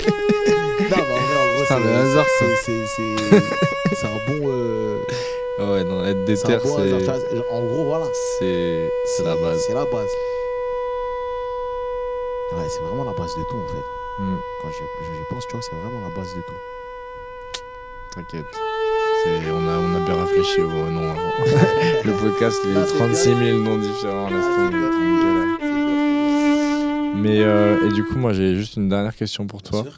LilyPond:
\new Staff \with { instrumentName = "violin" } { \time 4/4 \tempo 4 = 68 gis'4 cis''4 c''4 cis''4~ | cis''4 b'2.~ | b'1~ | b'1~ |
b'1~ | b'4 a'4 g'2 | a'4 g'2~ g'8 f'8 | e'4 d'2 e'4 | }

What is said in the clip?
non, mais en vrai, en gros, c'est le hasard, c'est- c'est c'est c'est un bon euh, Ah ouais, non, être déter, c'est. En gros, voilà. C'est c'est la base. C'est la base. Ouais, c'est vraiment la base de tout en fait. Hmm, Quand j'y pense, tu vois, c'est vraiment la base de tout. T'inquiète. C'est, on, a, on a bien réfléchi au nom avant. le podcast, il a Ah, eu c'est 36 000 noms différents à Ah, c'est bien trouvé. c'est- bien trouvé en tout cas. Mais, euh, et du coup, moi, j'ai juste une dernière question pour Bien toi, sûr.